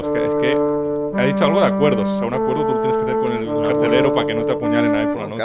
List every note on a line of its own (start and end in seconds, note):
0.00 1.12 D3
1.12 2.27 G3
2.31 3.44 A3
3.44 4.59 D3
4.59 5.17 D4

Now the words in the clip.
Es que, es que ha dicho algo de acuerdos. O sea, un acuerdo tú lo tienes que hacer con el Un carcelero acuerdo. para que no te apuñalen ahí por la noche.